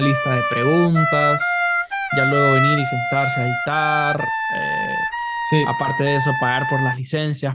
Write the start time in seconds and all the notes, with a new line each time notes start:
0.00 D5
0.94 E5
1.39 F5
1.90 G5
2.10 F5
2.33 E5
2.77 F5
3.71 G5
4.18 A5
5.11 A#5
6.04 A5